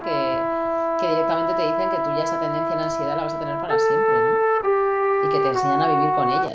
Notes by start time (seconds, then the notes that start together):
0.00 E4
3.68 A4
4.62 G4
5.54 F#4